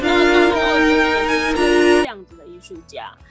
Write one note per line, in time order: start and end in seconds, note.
0.00 0.51 D4
0.00 0.53 F4
0.00 2.05 A#4
0.00 0.53 F5
0.53 1.55 D#4
0.53 1.27 G5
1.27 1.52 G#5
1.55 2.05 D4
1.55 2.05 F4
1.55 2.05 A#5